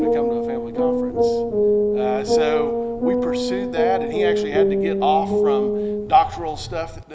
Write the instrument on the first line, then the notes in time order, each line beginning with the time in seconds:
tuba
0.00 A#3
0.75 B3
1.15 A#3
1.50 G#3
2.27 A#3
3.00 B3
3.75 A#3
4.12 G#3
4.53 G3
5.28 G#3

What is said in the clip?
to come to a family conference. Uh, so we pursued that, and he actually had to get off from doctoral stuff,